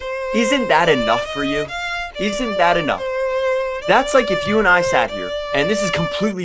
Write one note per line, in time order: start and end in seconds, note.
0.00 0.83 C5
0.83 1.25 D5
1.25 1.67 D#5
1.68 2.10 F5
2.14 2.97 D5
2.97 3.81 C5
3.81 4.65 D5
4.65 5.07 C5
5.08 6.33 D5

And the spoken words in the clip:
isn't that enough for you? Isn't that enough? That's like if you and I sat here, and this is completely